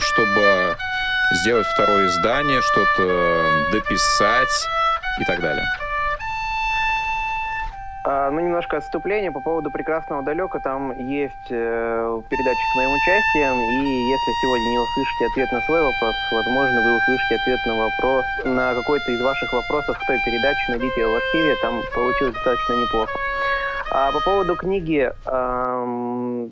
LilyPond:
\new Staff \with { instrumentName = "oboe" } { \time 4/4 \tempo 4 = 78 d''4 fis''4 e''4 d''4 | cis''4 d''4 e''8 fis''16 g''16 fis''8 d''8 | a''2 g''2~ | g''1 |
a''2 ais''2 | g''1 | f''2 g''4 c''4~ | c''8 cis''8 dis''4 cis''4 dis''4 | }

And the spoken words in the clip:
чтобы сделать второе издание, что-то дописать и так далее? А, ну, немножко отступление по поводу «Прекрасного далека». Там есть э, передачи с моим участием, и если сегодня не услышите ответ на свой вопрос, возможно, вы услышите ответ на вопрос, на какой-то из ваших вопросов в той передаче, найдите ее в архиве, там получилось достаточно неплохо. А по поводу книги, э,